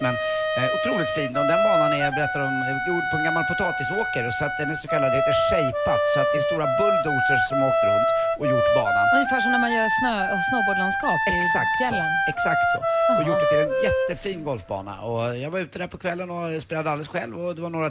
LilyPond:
\new Staff \with { instrumentName = "clarinet" } { \time 4/4 \tempo 4 = 136 dis''2. e''4~ | e''8 fis''16 g''16 fis''2.~ | fis''2. e''4~ | e''4 d''2 e''4 |
fis''4 e''2 d''4 | f''4 g''4 a''4 g''4~ | g''4 a''2 g''4 | f''4 e''4 d''4 c''4 | }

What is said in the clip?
Men eh, otroligt fin. Och den banan är, berättar eh, gjord på en gammal potatisåker. Så att den är så kallad, heter shapat. Så att det är stora bulldozers som åkt runt och gjort banan. Ungefär som när man gör snö och snowboardlandskap i Exakt fjällen. så. Exakt så. Aha. Och gjort det till en jättefin golfbana. Och jag var ute där på kvällen och spelade alldeles själv och det var några